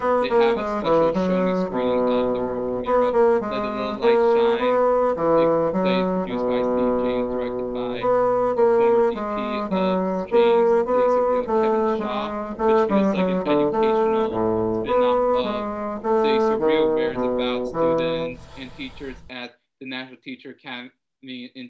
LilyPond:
\new Staff \with { instrumentName = "bassoon" } { \time 4/4 \tempo 4 = 105 b8 ais8 gis8 e8 fis4 b,4~ | b,4 b8 ais8 gis4 ais4 | b4 e4 fis4 b,4~ | b,2 b4 ais4 |
gis4 fis4 ais4 b4 | a4 gis4 a8 g8 fis8 d8 | a4 a,4 b4 gis4 | a4 dis4 b,4 e4 | }